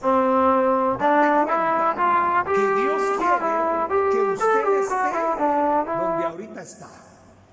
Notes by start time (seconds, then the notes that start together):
0.02 C4
0.99 D4
1.47 E4
1.96 F4
2.46 G4
3.20 F4
3.41 E4
3.89 G4
4.40 A4
4.64 G4
4.89 F#4
5.13 E4
5.38 D4
5.86 E4